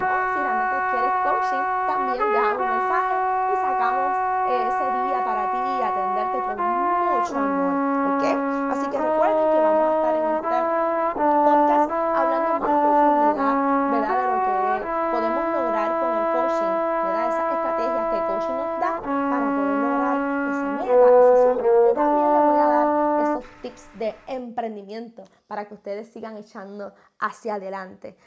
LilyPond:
\new Staff \with { instrumentName = "trombone" } { \time 4/4 \tempo 4 = 82 fis'2. gis'8 fis'8~ | fis'1~ | fis'4 f'4 cis'2~ | cis'16 dis'2 e'4 d'8.~ |
d'16 e'4 d'4 cis'4 fis'8.~ | fis'16 e'2.~ e'8.~ | e'2 cis'2~ | cis'8 b4 ais8 d'2 | }